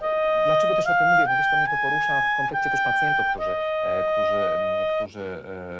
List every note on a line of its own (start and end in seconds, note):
0.00 0.85 D#5
0.85 1.26 F5
1.26 1.66 G5
1.66 2.50 G#5
2.52 3.36 G5
3.37 5.06 D#5